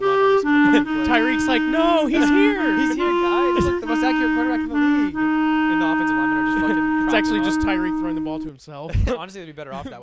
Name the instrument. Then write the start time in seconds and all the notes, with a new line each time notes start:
clarinet
0.00 G4
0.43 D4
0.83 D#4
2.12 D4
2.54 D#4
2.96 F4
3.83 D#4
4.69 D4
5.11 D#4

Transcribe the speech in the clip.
run every single fucking play. Tyreek's like, "No, he's here. He's here, guys. Look, the most accurate quarterback in the league. And the offensive linemen are just fucking. It's actually just Tyreek throwing the ball to himself, honestly, they'd be better off that